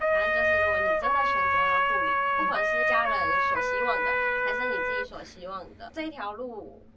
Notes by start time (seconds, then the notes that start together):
0.00 D#5
1.02 C#5
2.54 D#5
3.04 C#5
3.55 B4